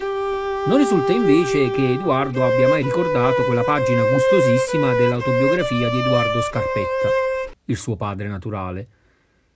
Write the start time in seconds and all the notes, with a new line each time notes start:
0.00 G4
2.34 C5
2.82 B4
3.75 C5
4.67 B4
5.19 C5
5.58 D5
6.53 C5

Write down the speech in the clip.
Non risulta invece che Edoardo abbia mai ricordato quella pagina gustosissima dell'autobiografia di Edoardo Scarpetta, il suo padre naturale.